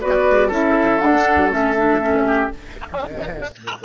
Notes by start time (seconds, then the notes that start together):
0.00 B3 F#4 B4 D5
0.47 C#4 E4 A4 E5
1.00 D4 F#5
1.49 A3 C#4 E5
1.76 D4
2.00 C#4
2.26 G4